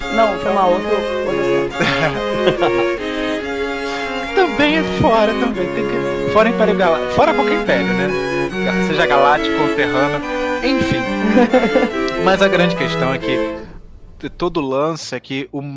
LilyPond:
<<
  \new Staff \with { instrumentName = "violin" } { \time 4/4 \tempo 4 = 141 f''4 dis''2 cis''4 | f''4 dis''4 cis''4 dis''4 | f''2. dis''4~ | dis''4 cis''2. |
dis''4 f''4 fis''4 gis''4 | fis''4 d''4 e''4 fis''4 | g''2. f''4 | e''4 d''4 e''4 c''4 | }
  \new Staff \with { instrumentName = "violin" } { \time 4/4 cis''2 c''4 gis'4 | cis''4 c''4 ais'4 gis'4~ | gis'2 ais'2 | gis'8 fis'8 f'2 fis'4~ |
fis'4 gis'4 ais'4 b'4 | ais'4 b'4 a'2 | b'4 c''4. b'8 a'4 | g'8 a'8 b'2 a'4 | }
  \new Staff \with { instrumentName = "viola" } { \time 4/4 gis'4. dis'8 gis'8 fis'8 f'4 | gis'4. fis'8 f'4 dis'4 | cis'1 | c'4 gis2 ais4 |
b2 cis'8 fis'4 f'8 | fis'2 e'4 d'4~ | d'4 e'4 d'4 c'8 d'8 | e'8 f'8 g'4 gis'4 e'4 | }
  \new Staff \with { instrumentName = "cello" } { \time 4/4 cis'4 gis2 cis4 | cis'4 gis4 ais4 c'4 | cis'4. c'8 ais8 gis8 fis4 | gis4 cis2 fis4 |
b4 gis4 fis4 cis4 | fis4 b4 cis'4 d'4 | b4 c'4 g4 a8 b8 | c'4 g8 f8 e4 a4 | }
>>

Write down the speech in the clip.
Não, foi uma outra, outra série. Também é fora, também. Tem que. Fora Império Galáctico. Fora qualquer império, né? Seja galáctico ou terrano. Enfim. Mas a grande questão é que todo lance é que o,